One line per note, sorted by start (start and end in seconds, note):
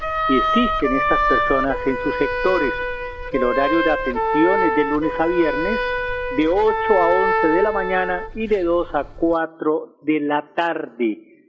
0.00 0.83 D#5
0.83 1.66 D5
1.69 3.32 B4
3.32 4.14 C5
4.14 4.97 A4
5.01 6.65 B4
6.65 8.32 A4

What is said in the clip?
si existen estas personas en sus sectores. El horario de atención es de lunes a viernes, de 8 a 11 de la mañana y de 2 a 4 de la tarde.